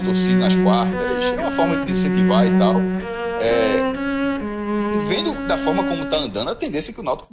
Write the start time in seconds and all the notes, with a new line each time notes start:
0.00 F#3
0.92 B3
1.41 C#4
1.87 F#3
3.00 A#3
3.48 C4
3.95 C#4
4.40 G#3
5.32 C#4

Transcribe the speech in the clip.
torcida nas quartas. É uma forma de incentivar e tal. É, vendo da forma como está andando, a tendência é que o Náutico